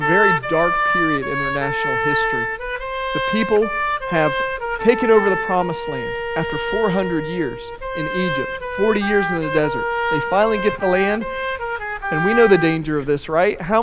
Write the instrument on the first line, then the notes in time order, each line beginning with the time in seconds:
oboe
0.00 A4
0.42 D5
1.21 C#5
1.59 A4
2.59 B4
2.79 C5
3.61 D5
4.00 C5
4.60 A#4
4.78 A4
5.58 A#4
7.80 C5
8.60 B4
8.99 G4
9.41 C5
9.61 A#4
10.39 C5
10.78 G4
11.20 C5
11.59 A#4
11.79 G#4
12.01 G4